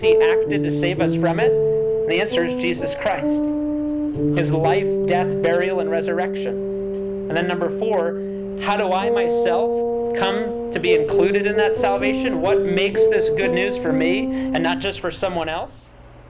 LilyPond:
\new Staff \with { instrumentName = "tuba" } { \time 4/4 \tempo 4 = 130 a4 d4 e4 a4~ | a4 b4 cis'4 d'4~ | d'4 d4 g2~ | g1~ |
g2.~ g8 ais8~ | ais2.~ ais8 a8 | g4 a8 b8 c'4 g4 | a4 b4 c'2 | }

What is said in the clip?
He acted to save us from it? And the answer is Jesus Christ his life, death, burial, and resurrection. And then number four, how do I myself come to be included in that salvation? What makes this good news for me and not just for someone else?